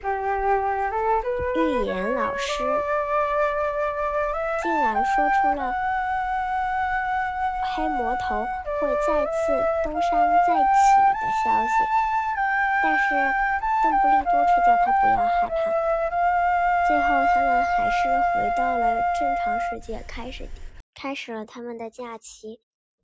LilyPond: \new Staff \with { instrumentName = "flute" } { \time 4/4 \tempo 4 = 97 g'4. a'8 b'4 cis''4 | d''2. e''8 a''8 | g''4 fis''2.~ | fis''2 d''4 e''4 |
f''4 g''4 a''2 | g''2 a''8 g''8 f''4 | g''8 f''8 e''4 f''2~ | f''1 | }